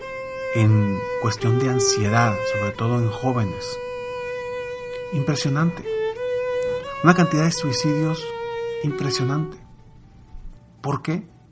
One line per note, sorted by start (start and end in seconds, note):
0.00 0.68 C5
0.69 1.37 B4
1.39 2.05 G4
2.05 2.73 C5
2.75 5.81 B4
5.83 6.15 A4
6.15 6.83 B4
6.83 7.51 C#5
7.53 8.18 B4
8.18 8.86 A#4
8.89 9.57 F#4